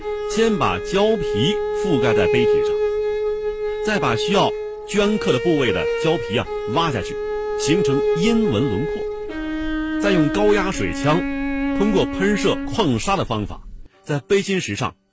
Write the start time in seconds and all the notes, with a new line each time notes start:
0.00 G#4
5.00 A#4
6.44 G#4
9.29 D#4
10.72 C#4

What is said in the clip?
先把胶皮覆盖在碑体上，再把需要镌刻的部位的胶皮啊挖下去，形成阴纹轮廓，再用高压水枪。通过喷射矿砂的方法，在碑心石上